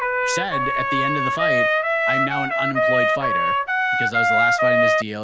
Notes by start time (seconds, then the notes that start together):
0.00 B4
0.50 C#5
1.38 D#5
1.83 E5
2.30 F#5
2.50 E5
2.74 D#5
3.20 C#5
3.67 F#5
4.13 F5
4.58 D#5